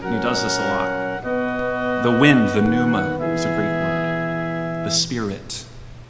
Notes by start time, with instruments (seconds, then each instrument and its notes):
0.00 tuba F#3, horn C#4, oboe A#4, clarinet F#5
1.22 horn B3, tuba B3, oboe F#4, clarinet D#5
2.57 tuba D#3, clarinet F#5
3.18 tuba E3, oboe G#4, clarinet E5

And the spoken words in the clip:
and he does this a lot. The wind, the pneuma, is a Greek word. The Spirit